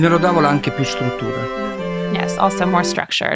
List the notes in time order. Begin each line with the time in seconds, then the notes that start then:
0.00 G3 D4 B4 G5
0.61 B3 G4 D5 F5
1.17 C4 C5 E5
1.77 F3 A4 D5
2.39 G3 G4 B4
2.69 F4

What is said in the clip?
Nero d'Avola ha anche più struttura. Mm-hmm. Yes, also more structure.